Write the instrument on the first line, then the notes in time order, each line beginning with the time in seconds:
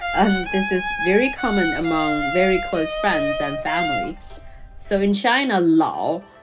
violin
0.00 F5
0.24 F#5
0.45 G#5
1.37 F#5
1.83 F5
2.74 D#5
3.65 F5